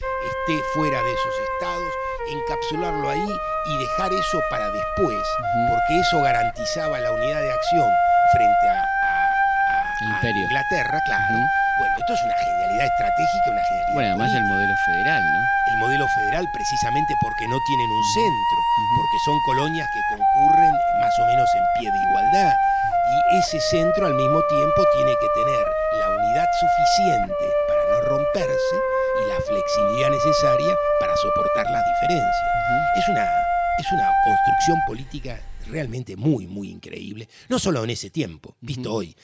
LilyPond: \new Staff \with { instrumentName = "flute" } { \time 4/4 \tempo 4 = 55 c''2 ais'8 gis'8 dis''4~ | dis''4 f''4 dis''4 f''4 | g''4 gis''4 g''4 f''4~ | f''4 g''2 gis''4 |
ais''2 gis''8 g''8 f''4 | g''4 f''8 dis''8 d''4. dis''8 | f''4 d''4 c''4 d''4~ | d''4 f''2 g''4 | }